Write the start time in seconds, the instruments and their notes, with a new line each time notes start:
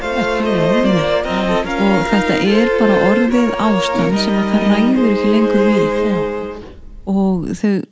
0.00 cello A3, viola F4, violin C5 F5
0.44 violin D#5
0.84 cello A#3, violin D5
1.22 cello C4, violin A#4 D#5
1.47 violin A4
1.64 cello C#4, violin A#4 F5
2.08 cello D#4
2.45 cello F4, violin A4 C5
3.30 cello A#3, violin A#4 C#5
4.10 cello G3, viola D#4, violin D#5
4.94 cello G#3, violin G#4 C5